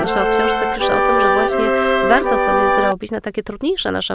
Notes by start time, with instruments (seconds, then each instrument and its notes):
0.00 bassoon A3, clarinet A4, flute F#5
0.06 oboe C5
0.77 bassoon B3, clarinet G4, oboe D5, flute G5
1.48 bassoon C4, oboe C5, flute E5
2.21 bassoon B3, oboe D5, flute G5